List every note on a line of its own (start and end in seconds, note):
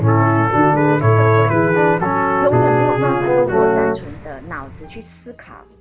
0.00 0.50 A2
0.00 0.51 C#4
0.00 0.50 E4
0.06 0.76 A4
0.50 1.01 D3
0.50 0.99 D4
0.50 0.74 F#4
0.74 0.99 G#4
0.74 1.00 B4
0.99 1.50 A2
0.99 1.74 E4
0.99 1.50 A4
0.99 1.49 C#5
1.49 1.99 E3
1.49 2.00 G#4
1.49 1.99 B4
1.74 1.99 D4
1.99 2.49 F#3
1.99 2.49 C#4
1.99 3.02 F#4
1.99 2.50 A4
2.49 2.97 B2
2.49 2.99 D4
2.49 3.47 G#4
2.97 3.47 C#3
2.97 3.24 C#4
2.97 3.51 F4
3.25 3.49 B3
3.47 3.99 F#3
3.47 3.99 A3
3.47 4.01 C#4
3.47 3.97 F#4